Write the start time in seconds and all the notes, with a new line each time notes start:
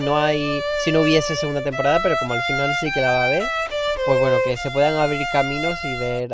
0.00 D5
1.72 E5
2.28 F5
2.85 G5
3.39 E5
3.70 D5
3.96 C5
4.55 F5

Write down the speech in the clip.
no hay, si no hubiese segunda temporada, pero como al final sí que la va a haber pues bueno, que se puedan abrir caminos y ver